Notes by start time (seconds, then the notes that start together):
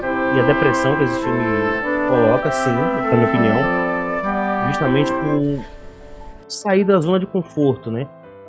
0.00 C3 E4 G4 C5
1.21 A3 A4
1.80 B3 D4 D5
2.12 G4
2.42 C4 E5
2.74 B3
3.02 A3 A4
3.33 G3
3.59 F3 D5
4.21 G3 B3 G4
4.79 C3 E4 C5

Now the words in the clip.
e a depressão que esse filme coloca, sim, na minha opinião, justamente por sair da zona de conforto, né?